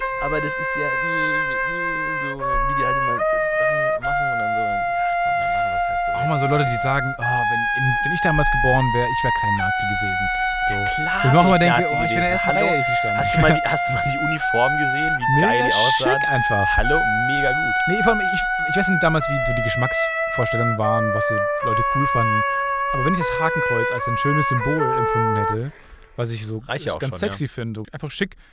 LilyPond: \new Staff \with { instrumentName = "trumpet" } { \time 4/4 \tempo 4 = 75 c''2. cis''4 | dis''4 f''2.~ | f''4 gis''2 ais''4 | fis''2 f''2~ |
f''2 fis''4 a''4 | gis''4 fis''2. | e''2 d''4 cis''4~ | cis''4 b'4 cis''8. b'16 a'4 | }